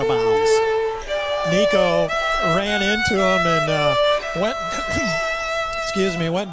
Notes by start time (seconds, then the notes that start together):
0.00 A4
1.07 D5
2.08 E5
2.66 F#5
3.16 E5
3.67 D5
4.22 E5